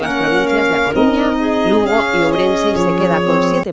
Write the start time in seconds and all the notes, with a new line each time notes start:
0.00 A#3 C#4 A#4 F#5
0.47 F5
0.92 C4 D#4 D#5
1.39 G#4
1.82 C#4 F5
2.32 D#5
2.74 F3 C#5
3.22 C4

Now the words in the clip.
las provincias de A Coruña, Lugo y Ourense y se queda con siete